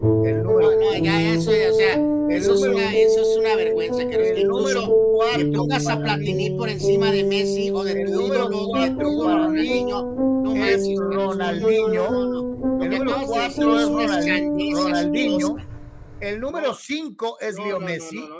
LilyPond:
\new Staff \with { instrumentName = "tuba" } { \time 4/4 \tempo 4 = 124 a,4 a4 e4 a4 | d'4 g4 a2 | b8 a8 g4 a4 d4~ | d4 fis4 g2~ |
g2 c'8 d'8 dis'4 | b4 c'4 g2 | a4 b4 c'4 cis'4 | d'1 | }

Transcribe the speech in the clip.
El número no, no, ya eso, o sea, eso, es una, eso, es una, vergüenza, que, el número cuatro que pongas a Platini por encima de Messi o de tu ídolo, de tu ídolo Ronaldinho, no es Ronaldinho. el número 4 es Ronaldinho. El número 5 es Leo Messi.